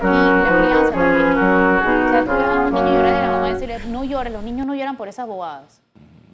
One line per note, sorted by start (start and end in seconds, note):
0.00 0.46 F#3
0.00 0.45 C#4
0.00 0.92 F#4
0.00 0.44 A#4
0.44 0.70 F3
0.44 0.90 D#4
0.44 0.89 B4
0.70 0.93 D#3
0.92 1.39 F3
0.92 1.82 C#4
0.92 1.35 G#4
0.92 1.13 C#5
1.13 1.35 B4
1.35 1.82 F#3
1.35 2.25 F#4
1.35 1.79 A#4
1.79 2.24 B2
1.79 2.27 D#4
1.79 2.02 G#4
2.03 2.12 A#4
2.12 2.23 B4
2.24 2.69 C#3
2.24 2.50 C#4
2.24 2.71 F4
2.24 2.71 G#4
2.50 2.69 B3
2.69 3.60 F#2
2.69 3.59 A#3
2.69 3.61 C#4
2.69 3.63 F#4